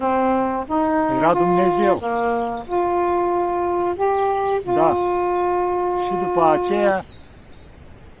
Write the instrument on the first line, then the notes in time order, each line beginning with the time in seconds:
saxophone
0.00 C4
0.67 D#4
1.30 F4
1.98 A#3
2.66 F4
3.95 G4
4.62 F4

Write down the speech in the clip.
Era Dumnezeu. Da. Și după aceea,